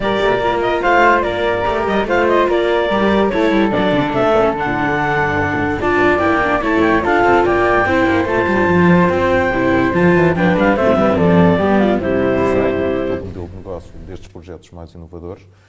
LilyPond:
<<
  \new Staff \with { instrumentName = "clarinet" } { \time 4/4 \tempo 4 = 145 d''4. dis''8 f''4 d''4~ | d''8 dis''8 f''8 dis''8 d''2 | cis''4 d''4 e''4 fis''4~ | fis''2 a''4 g''4 |
a''8 g''8 f''4 g''2 | a''2 g''2 | a''4 g''8 f''8 e''4 d''4~ | d''4 c''2. | }
  \new Staff \with { instrumentName = "flute" } { \time 4/4 ais'2 c''4 ais'4~ | ais'4 c''4 ais'2 | a'1~ | a'2 d''2 |
cis''4 a'4 d''4 c''4~ | c''1~ | c''4 b'4 c''8 b'8 a'4 | g'8 f'8 e'2. | }
  \new Staff \with { instrumentName = "viola" } { \time 4/4 g'4 f'2. | g'4 f'2 g'4 | e'4 d'4. cis'8 d'4~ | d'2 f'4 e'8 d'8 |
e'4 f'2 e'4 | f'2. e'4 | f'4 d'4 c'2 | b4 g2. | }
  \new Staff \with { instrumentName = "cello" } { \time 4/4 g8 a8 ais4 a4 ais4 | a8 g8 a4 ais4 g4 | a8 g8 fis8 d8 a4 d4~ | d2 d'4 ais4 |
a4 d'8 c'8 ais4 c'8 ais8 | a8 g8 f4 c'4 c4 | f8 e8 f8 g8 a8 g8 f4 | g4 c2. | }
>>